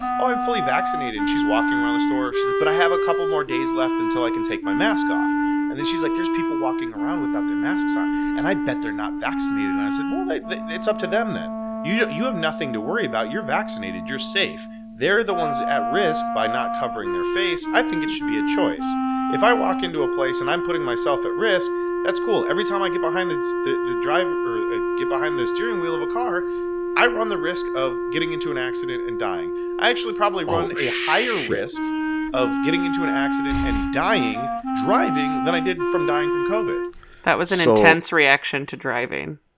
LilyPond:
\new Staff \with { instrumentName = "clarinet" } { \time 4/4 \tempo 4 = 52 b4 d'4 g'4 e'4 | d'4 e'4 d'2 | cis'4 a2.~ | a4~ a16 ais4. f'8 dis'8 d'16~ |
d'16 c'4 f'2~ f'8.~ | f'1~ | f'2.~ f'8 dis'8 | cis'4. c'16 ais16 c'4 f'4 | }